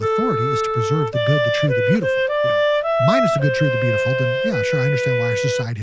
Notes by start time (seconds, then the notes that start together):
0.01 A4
1.12 D5
1.68 B4
2.01 C5
2.28 D5
2.83 E5
3.39 C5
4.51 B4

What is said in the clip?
authority is to preserve the good, the true, the beautiful. Yeah. Minus the good, true, the beautiful, then yeah, sure, I understand why our society